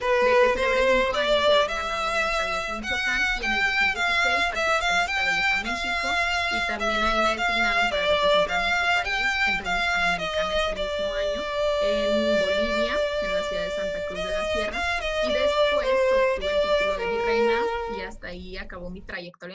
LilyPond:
\new Staff \with { instrumentName = "violin" } { \time 4/4 \tempo 4 = 106 b'4 c''4 d''4 e''4~ | e''4 fis''4 g''4 f''4 | e''8 f''8 g''4 f''2 | e''4 f''4 d''4 f''4 |
g''4 f''4 dis''4 d''4~ | d''1~ | d''4 dis''4 f''8 dis''8 d''4 | c''4 d''4 ais'2 | }